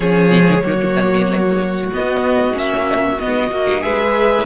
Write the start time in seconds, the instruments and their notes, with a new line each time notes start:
0.00 cello F3, viola C#4, violin G#4 C#5
0.32 viola G#3
0.62 cello F#3, viola A#3, violin F#4
1.92 viola B3, cello B3, violin D#5
2.53 cello A#3, viola C#4, violin E5
3.19 viola B3, cello B3, violin D#5
3.50 cello A#3, viola F#4
3.81 cello G#3, viola G#4, violin B4 E5